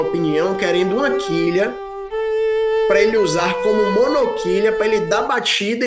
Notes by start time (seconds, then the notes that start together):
0.00 G4
2.10 A4
3.15 B4
4.23 A4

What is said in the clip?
opinião querendo uma quilha para ele usar como monoquilha, para ele dar batida